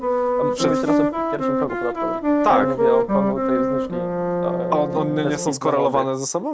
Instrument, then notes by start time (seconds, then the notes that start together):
bassoon
0.00 B3
0.58 C4
0.84 D4
1.12 E4
1.38 C4
1.68 F4
1.94 E4
2.21 D4
2.50 C4
2.76 A#3
3.07 G3
3.34 C4
3.88 F3